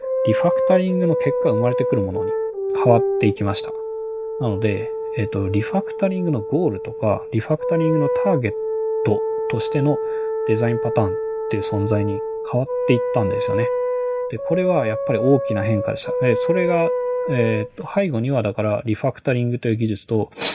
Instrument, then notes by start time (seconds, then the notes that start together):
horn
0.00 C5
0.86 B4
2.12 A4
2.52 G4
3.36 A4
7.57 B4
8.44 A4
12.65 B4
14.35 C#5
16.03 B4